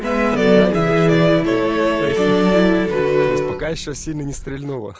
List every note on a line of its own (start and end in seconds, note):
0.00 0.36 G#3
0.00 0.73 B3
0.00 0.36 B4
0.00 0.36 E5
0.36 0.72 F#3
0.36 0.70 A4
0.36 0.71 D5
0.70 1.44 E3
0.70 2.16 E4
0.70 1.41 G#4
0.70 1.08 E5
1.08 1.44 D5
1.44 2.15 A3
1.44 3.59 A4
1.44 2.16 C#5
2.16 2.86 F#3
2.16 2.53 D4
2.16 2.87 D5
2.53 2.88 E4
2.86 3.58 D3
2.86 3.61 F#4
2.86 3.60 B4